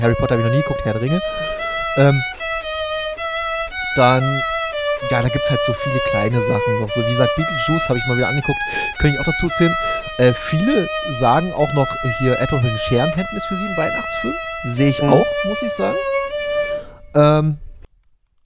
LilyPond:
\new Staff \with { instrumentName = "violin" } { \time 4/4 \tempo 4 = 114 cis''2 dis''4 e''4 | fis''8 e''8 dis''4 e''4 fis''4 | e''4 d''8 cis''8 d''4 cis''4 | b'4 d''4 e''4 fis''4 |
gis''4 fis''4 e''4 dis''4~ | dis''2 e''2 | dis''4 e''2. | d''2 cis''4 d''4 | }